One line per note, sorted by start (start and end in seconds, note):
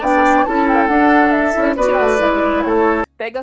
0.00 0.45 B3
0.00 0.45 D4
0.00 0.44 D5
0.00 0.44 G5
0.44 0.87 C#4
0.44 0.89 E4
0.44 1.76 A4
0.44 0.66 A5
0.67 0.87 G5
0.87 1.53 D4
0.87 1.52 D4
0.87 1.31 F#5
1.31 1.74 E5
1.52 1.76 C#4
1.52 1.74 E4
1.76 1.98 B3
1.76 2.17 F#4
1.76 2.63 B4
1.76 2.61 D5
1.99 2.20 A3
2.17 2.63 G#3
2.17 3.04 E4
2.61 3.04 A3
2.61 3.04 A4
2.61 3.04 C#5